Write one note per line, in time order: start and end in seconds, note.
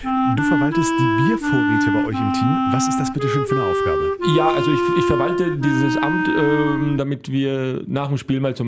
0.03 0.36 C4
0.36 0.70 D4
0.70 1.40 E4
1.40 2.09 D4
2.10 3.15 C4
3.16 3.47 G#4
3.47 4.17 G4
4.18 5.58 F4
5.58 6.98 D#4